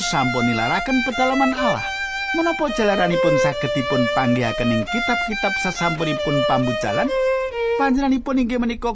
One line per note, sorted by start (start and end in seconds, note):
0.00 0.88 F5
0.88 1.10 G5
1.11 1.31 F5
1.31 1.53 E5
1.57 1.76 D5
1.76 2.64 G5
2.67 3.11 D#5
3.11 3.51 C5
3.51 4.39 D5
4.40 4.84 D#5
4.86 5.30 F5
5.30 5.74 G5
5.75 5.97 F5
5.98 6.18 D#5
6.18 6.62 D5
6.62 6.84 D#5
6.86 7.07 D5
7.07 7.50 C5
7.50 7.95 A#4